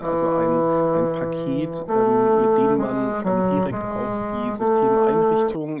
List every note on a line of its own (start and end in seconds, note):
0.01 1.85 E3
1.87 2.77 A3
2.77 3.23 G#3
3.23 3.69 F#3
3.70 4.58 G#3
4.58 5.50 A3